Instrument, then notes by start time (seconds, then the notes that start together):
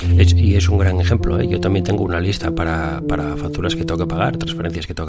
tuba
0.00 F2
1.19 F3
2.40 E3
3.00 D3
3.59 E3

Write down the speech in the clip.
y es un gran ejemplo. ¿eh? Yo también tengo una lista para, para facturas que tengo que pagar, transferencias que tengo